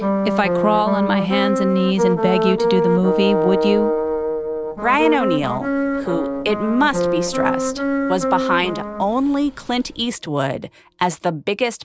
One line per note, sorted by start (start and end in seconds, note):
0.00 0.42 G3
0.42 0.84 F3
0.84 1.27 G3
1.29 1.93 C4
1.97 2.15 A#3
2.15 2.56 A3
2.56 2.99 A#3
3.02 4.75 D#3
4.76 4.97 G#3
4.97 5.17 A#3
5.17 5.39 C4
5.42 5.59 G#3
5.59 6.03 C#4
6.04 6.45 C#3
6.45 6.88 G#3
6.92 7.31 F3
7.31 7.74 C4
7.74 8.18 C#4
8.19 8.62 C4
8.62 9.05 G#3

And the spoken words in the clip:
If I crawl on my hands and knees and beg you to do the movie, would you? Ryan O'Neal, who, it must be stressed, was behind only Clint Eastwood as the biggest